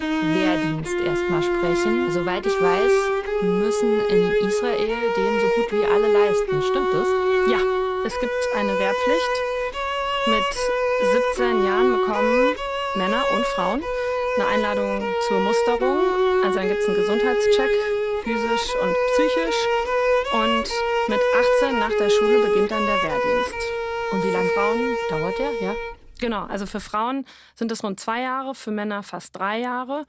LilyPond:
\new Staff \with { instrumentName = "violin" } { \time 4/4 \tempo 4 = 74 dis'4 f'2 g'4 | gis'2 ais'4 gis'4 | fis'2 b'2 | cis''4 b'4 fis'4 b'8 cis''8~ |
cis''4 b'4. ais'4 fis'8~ | fis'8 gis'2 ais'8 b'4 | ais'8 b'8 cis''8 ais'8 b'8. ais'16 gis'4 | cis''8 b'8 ais'2. | }